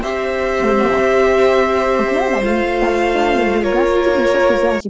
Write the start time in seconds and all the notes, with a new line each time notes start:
0.00 C4 G4 C5 E5
2.42 A3 F4 F5
3.61 A#3 A#4 C#5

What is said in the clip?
Ah, j'adore. Donc là, la méditation, le yoga, c'est toutes des choses que je dis, ah, j'ai